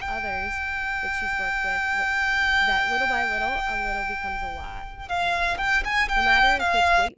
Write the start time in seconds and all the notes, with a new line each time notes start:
0.00 G5
5.08 F5
5.57 G5
5.84 G#5
6.08 G5
6.59 F5